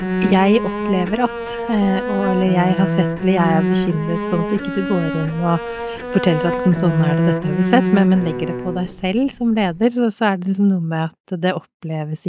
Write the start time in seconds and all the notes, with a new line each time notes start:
0.00 F#3
0.36 G#3
1.08 A#3
1.79 B3
2.46 E3
3.19 F#3
3.90 G#3
4.58 C#4
5.28 A#3
6.00 B3
6.74 E3
7.41 F#3
8.13 B2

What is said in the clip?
jeg opplever at, eller jeg har sett, eller jeg er bekymret, sånn at du ikke går inn og forteller at liksom sånn er det, og dette har vi sett, men, men legger det på deg selv som leder, så, så, er det liksom noe med at det oppleves